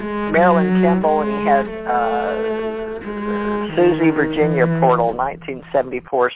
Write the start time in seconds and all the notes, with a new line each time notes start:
0.00 G#3
0.35 F#3
1.02 G#3
1.65 A3
3.04 G#3
3.69 D#3
4.40 E3